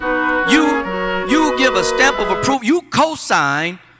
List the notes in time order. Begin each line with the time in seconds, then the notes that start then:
0.00 B3 D#4 F#4 B4
0.43 A#3 C#4 C#5
0.62 G#4
0.83 F#3 F#4 A#4
1.27 B3 B4 D#5
1.71 A#3
2.13 G#3 G#4 E5